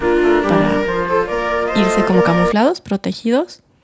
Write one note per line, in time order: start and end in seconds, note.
0.00 0.21 A#3
0.00 0.85 D4
0.00 0.42 F4
0.00 0.85 A#4
0.22 0.43 A3
0.42 0.85 G3
0.42 0.63 G4
0.64 1.06 A#4
0.85 1.28 F3
0.85 2.52 F4
0.85 1.27 C5
1.08 1.28 A4
1.27 1.71 A#3
1.27 1.67 A#4
1.27 1.66 D5
1.66 2.10 C5
1.66 2.08 D#5
1.73 2.12 A3
2.11 2.52 A#3
2.11 2.52 A#4
2.11 2.52 D5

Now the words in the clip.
para irse como camuflados, protegidos.